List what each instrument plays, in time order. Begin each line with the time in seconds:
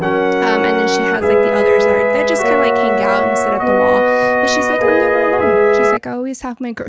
0.00 tuba F#3, trombone C#4, horn A#4, trumpet F#5
1.19 tuba G#3, trombone G#4, horn B4, trumpet E5
2.38 tuba A#3, trombone F#4, horn C#5
3.59 tuba B3, horn B4, trumpet D#5
4.79 tuba A#3, trombone G#4
5.39 tuba G#3, trumpet E5